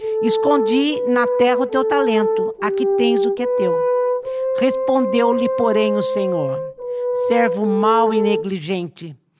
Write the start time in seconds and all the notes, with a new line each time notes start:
0.00 A4
0.89 B4
1.69 A4
2.58 G4
3.37 B4
4.23 C5
6.78 B4
7.59 A4